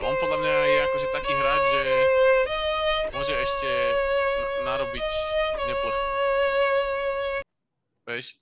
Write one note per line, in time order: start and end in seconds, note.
0.01 1.23 C5
1.23 1.84 C#5
1.84 2.45 C5
2.45 3.07 D#5
3.12 4.97 C#5
4.97 5.57 D#5
5.57 7.42 C#5